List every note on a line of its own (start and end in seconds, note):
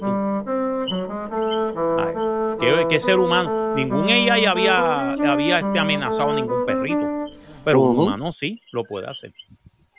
0.00 0.43 G3
0.45 0.88 C4
0.89 1.07 F#3
1.07 1.29 G#3
1.30 1.73 A3
1.74 2.13 E3
2.13 2.56 A3
2.57 3.00 E3
3.00 3.43 B3
3.43 3.86 A3
3.88 4.52 G3
4.52 4.74 A3
4.74 4.95 B3
4.95 5.16 C#4
5.16 5.59 D4
5.59 6.02 G3
6.04 6.46 A3
6.46 6.66 B3
6.66 6.87 C4
6.87 7.30 D4